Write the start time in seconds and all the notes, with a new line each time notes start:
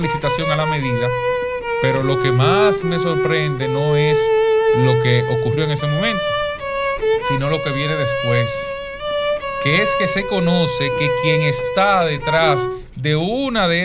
0.01 A#4
0.22 B4
0.39 C#5
0.58 A#4
0.81 B4
1.61 A#4
2.01 F#4
2.40 G4
2.81 F#4
3.59 A4
5.78 D5
6.59 C#5
7.00 A4
7.20 B4
7.41 C#5
8.99 D5
9.40 C#5
10.19 B4
12.20 A#4
12.41 F#4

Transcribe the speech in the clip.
licitación a la medida, pero lo que más me sorprende no es lo que ocurrió en ese momento, sino lo que viene después que es que se conoce que quien está detrás de una de